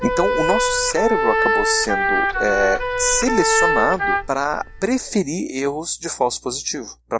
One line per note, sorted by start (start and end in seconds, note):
0.00 0.93 B4
0.95 1.88 A4
1.88 2.33 G4
2.33 2.78 F#4
2.78 3.25 B4
3.26 3.96 A4
3.98 4.22 G4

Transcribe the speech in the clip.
Então o nosso cérebro acabou sendo é, selecionado para preferir erros de falso positivo, para